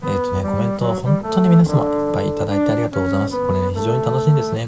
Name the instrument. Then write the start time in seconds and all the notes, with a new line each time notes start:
bassoon
0.02 B3
0.42 G3
0.80 F#3
1.04 G3
1.22 A3
1.66 D3
2.48 D4
2.91 C#4
3.30 B3
3.74 A3